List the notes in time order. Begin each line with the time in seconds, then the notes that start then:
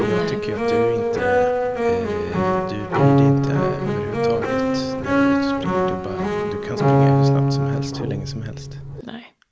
0.00 G#3
0.57 A#3
1.17 B3
1.75 A#3
2.04 G#3
2.34 F#3
2.97 C#3
3.55 F#3
3.85 G#3
4.13 A#3
4.44 C4
5.04 C#4
5.63 F#3
6.22 G#3
6.80 C#3